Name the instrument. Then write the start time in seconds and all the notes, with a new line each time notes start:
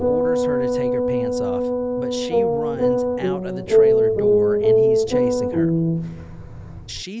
tuba
0.00 B3
2.30 A#3
2.78 B3
3.20 F#3
3.69 A3
4.16 G#3
4.62 A3
5.10 B3
5.52 E3